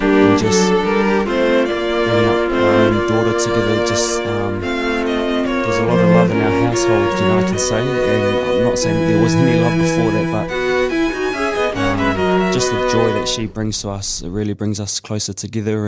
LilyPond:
<<
  \new Staff \with { instrumentName = "violin" } { \time 4/4 \tempo 4 = 143 g'4 a'4 ais'4 c''4 | d''2 c''4 d''4~ | d''2. f''4 | dis''4 cis''4 c''4 ais'4 |
cis''2 dis''2~ | dis''4 gis''2.~ | gis''4 fis''4 gis''2 | fis''8 e''8 dis''8 e''8 dis''2 | }
  \new Staff \with { instrumentName = "violin" } { \time 4/4 d'4 a'4. g'8 f'4~ | f'1~ | f'1~ | f'1 |
ais'2 b'2~ | b'1~ | b'2. e''8 dis''8 | cis''8 b'8 ais'4 b'2 | }
  \new Staff \with { instrumentName = "viola" } { \time 4/4 ais4 d'2 c'4 | ais2 c'4 ais4~ | ais2. c'4~ | c'4. ais4 a8 cis'4 |
f'4 fis'2.~ | fis'4 e'2.~ | e'4 fis'4 e'8 fis'8 gis'4 | cis'4 fis'2. | }
  \new Staff \with { instrumentName = "cello" } { \time 4/4 g4 fis4 g4 a4 | ais2 a4 ais4~ | ais2. a4~ | a4 ais4 f4 ais,4 |
ais4 fis4 b2~ | b4 e2.~ | e4 b4 e'8 dis'8 cis'8 b8 | ais8 gis8 fis4 b2 | }
>>